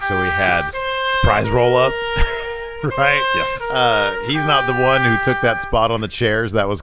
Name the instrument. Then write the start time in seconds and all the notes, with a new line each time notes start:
oboe
0.00 G4
0.73 C5
1.43 A#4
2.89 C5
3.59 A#4
4.33 G4